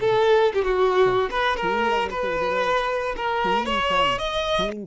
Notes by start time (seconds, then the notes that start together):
0.00 A4
0.53 G4
0.63 F#4
1.30 B4
1.56 A#4
2.10 B4
3.16 A#4
3.65 C#5
4.18 D#5